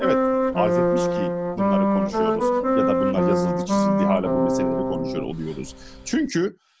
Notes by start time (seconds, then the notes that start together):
0.00 C4
0.54 F3
1.56 G3
2.12 A3
2.38 B3
2.62 C4
3.14 F3
3.67 G3
4.22 C3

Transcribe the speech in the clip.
Evet, arz etmiş ki bunları konuşuyoruz ya da bunlar yazıldı, çizildi, hala bu meseleleri konuşuyor oluyoruz. Çünkü